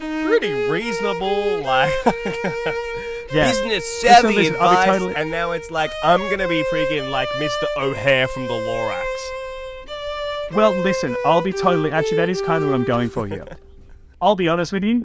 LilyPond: \new Staff \with { instrumentName = "violin" } { \time 4/4 \tempo 4 = 146 dis'4 gis'4 ais'4 gis'4 | c''4 ais'2. | c''4 ais'2.~ | ais'2 dis''4 cis''8 c''8~ |
c''4 d''2 c''4~ | c''1 | d''4. c''4. b'4 | g'4 a'4 g'2 | }